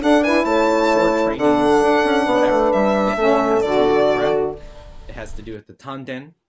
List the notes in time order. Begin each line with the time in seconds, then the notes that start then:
0.00 D4 A4 F#5
0.23 E4 B4 G#5
0.44 A3 C#5 A5
1.37 D3 D4 A4 F#5
1.82 D4
2.04 C#4
2.26 B3 B4
2.49 A3
2.72 G3 E5
3.15 A3 C#4 A4
3.61 D3 F#4 D5